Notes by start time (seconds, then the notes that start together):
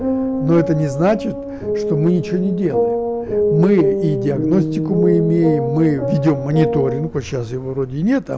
0.00 C4
0.52 C#4
1.61 G#3
2.71 A#3
3.29 G#3
3.78 G3
4.34 D#3
4.89 G#3
5.41 A#3
5.98 C#4
6.53 A#3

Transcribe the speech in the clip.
Но это не значит, что мы ничего не делаем. Мы и диагностику мы имеем, мы ведем мониторинг, вот сейчас его вроде и нет, а